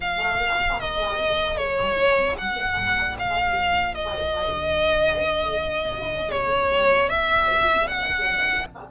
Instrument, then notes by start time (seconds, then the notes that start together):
violin
0.00 F5
0.80 D#5
1.57 C#5
2.38 F#5
3.19 F5
3.94 D#5
6.31 C#5
7.09 E5
7.87 F#5